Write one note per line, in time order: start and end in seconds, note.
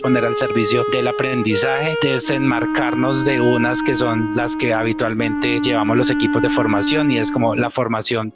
0.00 1.46 G#4
1.49 2.22 A#4
2.22 5.14 D#4
5.17 7.70 D4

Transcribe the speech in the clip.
poner al servicio del aprendizaje, desenmarcarnos de unas que son las que habitualmente llevamos los equipos de formación y es como la formación,